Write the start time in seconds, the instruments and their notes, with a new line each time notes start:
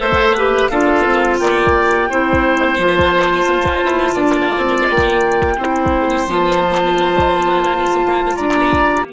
0.00 bassoon A3, clarinet A4, oboe C5, flute E5
0.36 clarinet G4, oboe B4
0.67 bassoon D4, clarinet F4, oboe A4, flute F5
1.05 bassoon C4
1.39 bassoon A#3, oboe D5, flute G5
2.09 bassoon C4, clarinet E4, oboe C5
2.78 bassoon F3, clarinet F4, flute A5
3.44 bassoon F4
3.84 bassoon E4
4.14 bassoon D4, oboe D5
4.57 bassoon C4
4.90 bassoon A#3, flute G5
5.57 bassoon C4, clarinet E4, oboe C5
6.27 bassoon F3, clarinet F4, flute A5
7.68 bassoon F4
8.35 bassoon D4, oboe D5, flute A#5